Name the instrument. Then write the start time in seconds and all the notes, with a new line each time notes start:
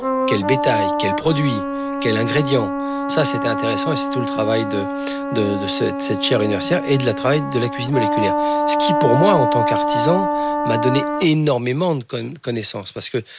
trombone
0.00 C4
0.40 D4
1.27 C#4
7.92 D4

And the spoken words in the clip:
Quel bétail? Quel produit? Quel ingrédient ça, c'était intéressant et c'est tout le travail de, de, cette, chaire universitaire et de la travail de la cuisine moléculaire. Ce qui, pour moi, en tant qu'artisan, m'a donné énormément de con- connaissances parce que